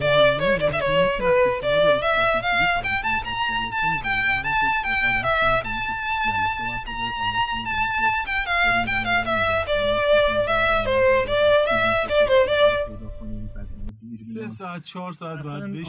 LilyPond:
\new Staff \with { instrumentName = "violin" } { \time 4/4 \tempo 4 = 149 d''4 cis''8 d''16 e''16 cis''4 b'4 | d''4 e''4 f''4 g''8 a''8 | ais''4~ ais''16 a''8. g''4 a''4 | g''4 e''4 a''2~ |
a''4 ais''2 a''4~ | a''8 g''8 f''4 g''8 f''8 e''4 | d''2 e''4 c''4 | d''4 e''4 d''8 c''8 d''4 | }